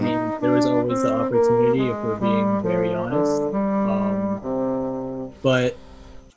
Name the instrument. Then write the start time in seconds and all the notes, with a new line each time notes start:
bassoon
0.00 D#4
0.40 D4
0.87 C4
1.32 A#3
1.76 G#3
2.19 G3
2.62 F3
3.08 D3
3.51 G3
4.41 C3